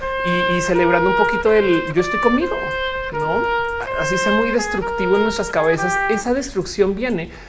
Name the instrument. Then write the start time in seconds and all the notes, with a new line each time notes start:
oboe
0.00 C5
0.73 A#4
1.45 C5
1.95 D5
2.40 C5
3.12 A#4
3.86 C5
4.57 G#4
4.80 A#4
5.55 G#4
5.77 G4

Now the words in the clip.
y, y celebrando un poquito el yo estoy conmigo, no? Así sea muy destructivo en nuestras cabezas, esa destrucción viene